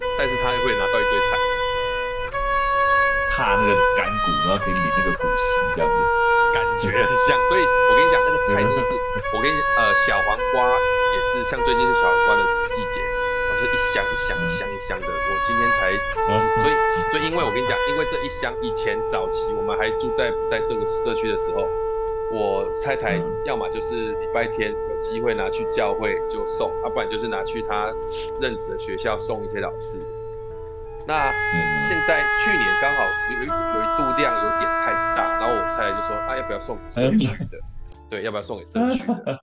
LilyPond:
\new Staff \with { instrumentName = "oboe" } { \time 4/4 \tempo 4 = 52 b'2 cis''4 b'8 dis''8 | cis''8 b'8 ais'4 b'2 | cis''4 b'4 ais'4 b'4~ | b'4 cis''4 a'4 b'4 |
a'1~ | a'1~ | a'2. gis'4~ | gis'4 e'2. | }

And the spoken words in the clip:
但是他也会拿到一堆菜，怕那个干谷，然后可以领那个谷息，这样子，感觉很像。所以我跟你讲，那个菜真的是，我跟你呃，小黄瓜也是，像最近是小黄瓜的季节。都是一箱一箱一箱一箱的，嗯、我今天才，嗯、所以所以因为我跟你讲，因为这一箱以前早期我们还住在在这个社区的时候，我太太要么就是礼拜天有机会拿去教会就送，啊、不然就是拿去她任职的学校送一些老师。那现在去年刚好有有有一度量有点太大，然后我太太就说，啊要不要送社区的？嗯、对，要不要送给社区？